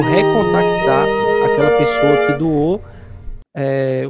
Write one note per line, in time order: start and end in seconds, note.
0.00 0.40 D#3
0.00 0.37 G4
0.00 1.59 D#5
0.00 1.60 A#5
0.37 0.80 F3
0.37 0.77 G#4
0.80 1.20 G3
0.80 1.98 A#4
1.21 1.61 G#3
1.59 2.43 A#3
1.59 2.39 D5
1.59 2.40 F5
1.98 2.38 G#4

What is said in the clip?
recontactar aquela pessoa que doou é,